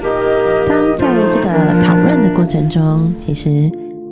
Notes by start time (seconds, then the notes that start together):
0.00 D#3 A#3 G4 D#5
0.98 F3 A3 F4 C5
1.21 D#4
1.49 A#2 F3 D4 A#4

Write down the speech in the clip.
当在这个讨论的过程中，其实